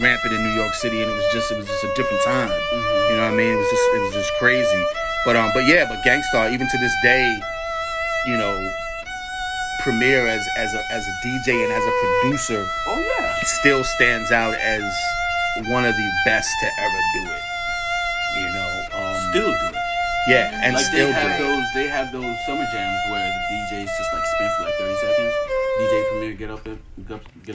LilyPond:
\new Staff \with { instrumentName = "violin" } { \time 4/4 \tempo 4 = 73 e''4 d''4 cis''4 d''4 | b'4 d''4 e''4 fis''4 | g''4 e''2 fis''4~ | fis''2 b'4 e''4~ |
e''4. f''16 g''16 f''4 g''4 | a''4 f''2 e''4 | f''4 g''2 f''4~ | f''4 e''4 d''4 c''4 | }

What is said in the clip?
rampant in New York City and it was just it was just a different time. You know what I mean? It was just it was just crazy. But um but yeah, but Gang Starr even to this day, you know, Premier as as a as a DJ and as a producer Oh yeah. Still stands out as one of the best to ever do it. You know, um, Still do it. yeah, mm-hmm. and Like still they do have it. those. They have those summer jams where the DJs just like spin for like thirty seconds. DJ Premier get up there, get